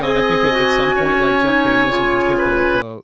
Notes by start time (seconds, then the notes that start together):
0.00 C4 G#4 D#5 G#5
0.51 F#4
0.95 C#4 C#5
1.42 D#4
1.88 C#3 F4
2.37 B4